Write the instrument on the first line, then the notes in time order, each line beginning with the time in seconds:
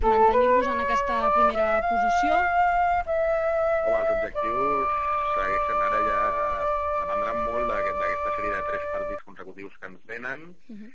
flute
0.02 A4
0.32 B4
0.61 C#5
1.21 D5
1.53 E5
1.81 F5
3.06 E5
4.34 D5